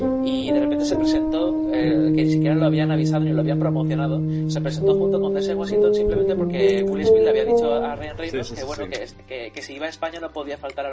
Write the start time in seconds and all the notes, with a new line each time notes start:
0.00 C4
0.47 D4
0.93 D#4
1.81 D#3
4.80 G3
5.69 G#3
6.14 G3
6.36 F3
6.58 G3
7.03 A3
7.46 A#3